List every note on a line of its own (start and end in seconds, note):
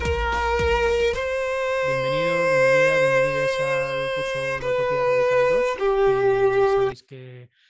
0.00 1.14 A#4
1.14 4.60 C5
4.61 5.76 B4
5.79 6.92 G4